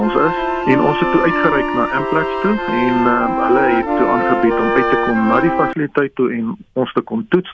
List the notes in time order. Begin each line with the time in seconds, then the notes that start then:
0.00 F4 C5 A5
0.34 E4
0.64 D4 D5
0.98 C4
1.28 D4 A#5
1.90 E4 G4 C5
2.55 F4 A5
3.19 C4 E4 G5
3.53 A#4
3.81 D4 F4 A4 F5
4.16 C4
4.43 A#3 D5 G5
5.13 C4 E4 C5
5.44 G4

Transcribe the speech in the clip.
ons is en ons het toe uitgereik na Amplats toe en uh, hulle het toe aangebied om uit te kom na die fasiliteit toe en ons te kom toets.